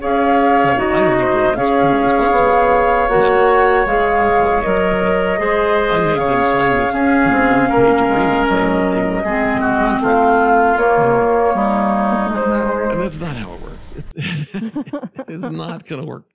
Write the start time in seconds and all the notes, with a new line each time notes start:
0.00 C#4 G#4 C#5 F5
0.76 D#4 F#4 D#5
1.19 C5
1.55 C#4 G#4 C#5 F5
2.31 B3
3.08 A#3 F#4 F#5
3.85 G#3 G#4 F5
4.62 F#3 A#4 D#5
5.37 G#3 G#4 C5
6.15 C#3 C#5 F5
6.92 C#4 G#4
7.31 C4
7.69 A#3 A#4
8.07 G#3
8.47 F#3 D#5
9.23 G#3 C4 G#4
9.60 F#4
10.00 A3 F4 F5
10.76 A#3 C#5
11.53 G3 D#4
12.30 G#3 C5